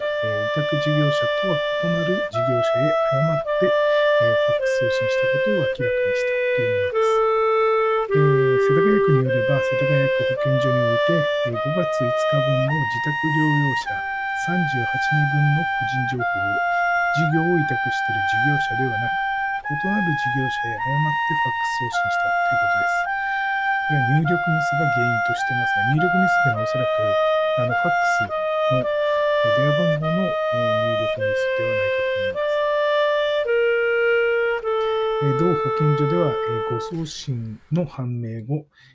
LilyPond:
\new Staff \with { instrumentName = "clarinet" } { \time 4/4 \tempo 4 = 52 d''2 e''4 d''4 | c''4 b'4 a'4 g'4 | c''4 d''4 dis''4 ais''4 | g''2 f''4 g''4~ |
g''4 gis''4 ais''4 f''4 | g''4 f''4 g''8 f''8 dis''4 | f''8 dis''8 d''4 dis''4 c''4 | d''4 ais'4 a'2 | }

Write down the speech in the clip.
え委託事業者とは異なる事業者へ誤って、えファックス送信したことを明らかにしたというものです。えー、世田谷区によれば、世田谷区保健所において、えー、5月5日分の自宅療養者 38人分の個人情報を 事業を委託している事業者ではなく、異なる事業者へ誤ってファックス送信したということです。これは入力ミスが原因としてますが、入力ミスっていうのはおそらく、あの、ファックスの電話番号の入力ミスではないかと思います。同保健所では、誤送信の判明後、